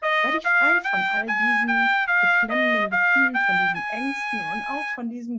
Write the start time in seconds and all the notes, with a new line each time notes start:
0.02 D#5
0.44 F5
0.83 G5
1.27 G#5
1.67 G5
2.07 F5
2.49 D#5
2.91 F5
3.33 G5
3.74 G#5